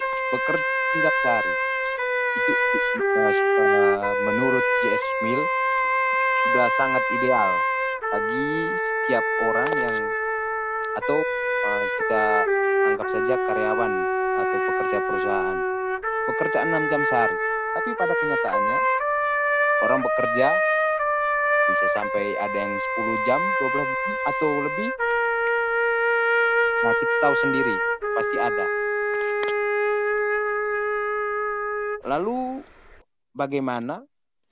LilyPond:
\new Staff \with { instrumentName = "trumpet" } { \time 4/4 \tempo 4 = 60 c''2 b'4 g'4 | b'4 c''2. | a'2. b'4 | a'8 g'8 fis'2. |
a'2 ais'8 c''8 d''4 | dis''4 d''4 c''2~ | c''4 ais'2. | gis'1 | }